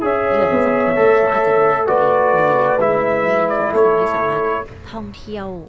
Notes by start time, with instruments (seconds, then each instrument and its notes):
0.00 tuba C#4, trombone G#4, horn C#5, trumpet E5
0.51 tuba B3
0.96 tuba A3, trombone A4
1.86 trombone F#4, horn B4, trumpet D5
2.79 tuba G#3, trombone E4, trumpet E5
3.48 trumpet D5
3.71 tuba A3, horn A4, trumpet C#5